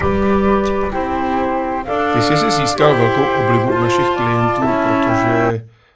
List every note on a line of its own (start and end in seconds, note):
0.00 0.93 G3
0.00 0.91 G4
0.00 0.91 B4
0.00 0.92 D5
0.91 1.87 C4
0.91 1.83 E4
0.91 1.83 G4
0.91 1.84 C5
1.84 2.76 D4
1.84 2.74 A4
1.84 2.77 D5
1.84 2.76 F5
2.74 3.68 E4
2.74 3.67 G4
2.74 4.15 C5
2.74 3.70 G5
3.70 4.62 F4
3.70 5.08 A5
4.15 4.61 D5
4.61 5.51 C#4
4.61 5.51 E4
4.61 5.51 E5
5.08 5.51 G5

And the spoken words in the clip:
konkrétního případu. Ty jsi si získal velkou oblibu u našich klientů, protože